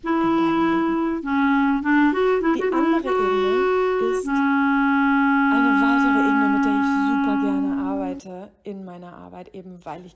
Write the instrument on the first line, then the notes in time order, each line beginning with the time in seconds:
clarinet
0.03 E4
1.22 C#4
1.83 D4
2.12 F#4
2.41 E4
2.58 F#4
2.70 E4
3.04 F#4
4.23 C#4